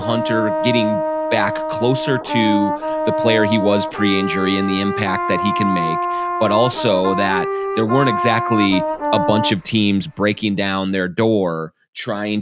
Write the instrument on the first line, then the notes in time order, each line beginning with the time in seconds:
trombone
0.00 D#4
2.28 D4
2.80 D#4
3.97 G4
5.05 F4
6.75 D#4
7.03 F4
7.30 G4
7.88 F4
8.70 D#4
8.99 D4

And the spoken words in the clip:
Hunter getting back closer to the player he was pre-injury and the impact that he can make, but also that there weren't exactly a bunch of teams breaking down their door trying